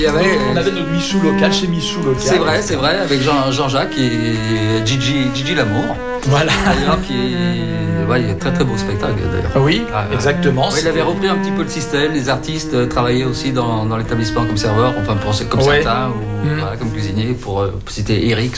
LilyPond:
\new Staff \with { instrumentName = "cello" } { \time 4/4 \tempo 4 = 111 gis4 cis'4 g4 gis4~ | gis4 cis'2 dis'4 | e'4 cis'4 d'4 b8 a8 | g8 fis8 g8 f8 e4. f8 |
g8 gis8 ais8 c'8 ais8 gis8 f8 ais8 | gis8 g4 ais4 dis4.~ | dis2 dis'4 d'4 | c'8 ais8 gis4 ais4 dis4 | }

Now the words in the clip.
y avait. Donc, on avait notre Michou local chez Michou local C'est vrai, c'est vrai, avec Jean- Jean-Jacques et Gigi, Gigi Lamour. Voilà. D'ailleurs, qui est, ouais, il y a très très beau spectacle d'ailleurs. Oui, Ah, ouais. exactement. Ouais, il avait repris un petit peu le système. Les artistes euh, travaillaient aussi dans, dans l'établissement comme serveur, enfin pour, comme Ouais. certains, ou Mm. voilà, comme cuisinier, pour, euh, pour citer Eric,